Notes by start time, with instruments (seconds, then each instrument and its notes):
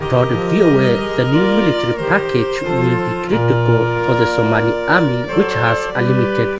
0.00 double bass D#3, clarinet G4, oboe A#4, violin D#5
0.33 double bass F3
0.70 double bass G3
1.01 double bass G#3
1.31 double bass A#3, clarinet F4, violin D5
1.96 double bass D#3, clarinet G4, violin C5
2.61 double bass F3, clarinet F4, oboe A4
3.30 double bass A#2, oboe A#4, violin D5
3.96 double bass A#3
5.27 double bass F#3, clarinet A4, oboe C5
5.92 double bass G3, clarinet G4, oboe B4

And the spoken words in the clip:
told VOA the new military package will be critical for the Somali army, which has a limited